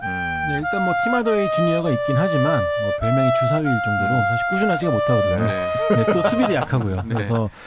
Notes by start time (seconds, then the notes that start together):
0.00 G5
0.62 F5
1.22 D#5
1.82 D5
2.99 E5
3.63 F5
4.81 D5
5.38 D#5